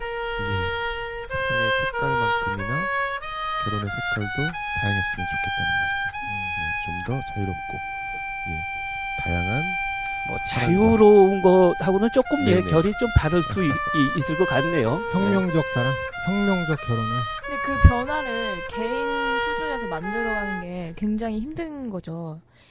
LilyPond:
\new Staff \with { instrumentName = "oboe" } { \time 4/4 \tempo 4 = 93 ais'2 c''4 ais'4 | cis''4 dis''4 f''8 fis''8 gis''4 | g''4. gis''4. g''4~ | g''1~ |
g''2. f''8 dis''8 | f''8 dis''8 d''4 c''4 ais'4 | c''4 f''4 dis''4 cis''4 | c''4 ais'2 gis'4 | }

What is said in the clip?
예. 사랑의 색깔만큼이나 결혼의 색깔도 다양했으면 좋겠다는 말씀. 음. 네, 좀 더 자유롭고 예, 다양한 뭐 자유로운 것하고는 조금 예, 네네. 결이 좀 다를 수 있, 을 것 같네요. 혁명적 사랑, 혁명적 결혼을 근데 그 변화를 개인 수준에서 만들어가는 게 굉장히 힘든 거죠.